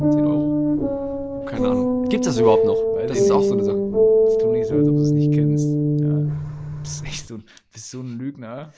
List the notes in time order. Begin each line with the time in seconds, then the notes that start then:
0.00 D4
0.80 C#4
1.57 B3
2.34 A3
3.13 G3
3.92 A3
4.70 D3